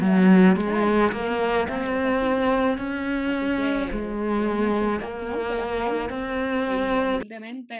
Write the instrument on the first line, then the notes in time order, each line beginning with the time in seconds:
cello
0.00 F#3
0.56 G#3
1.12 A#3
1.68 C4
2.77 C#4
3.91 G#3
5.00 A#3
6.09 C4